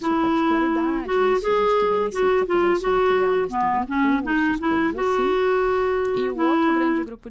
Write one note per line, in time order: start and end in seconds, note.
0.01 1.05 E4
1.05 1.40 F#4
1.41 2.11 G#4
2.12 2.46 F#4
2.46 2.80 F4
2.80 3.48 F#4
3.48 3.84 B3
3.87 4.23 C#4
4.23 4.58 D#4
4.58 4.93 E4
4.94 6.34 F#4
6.34 7.05 E4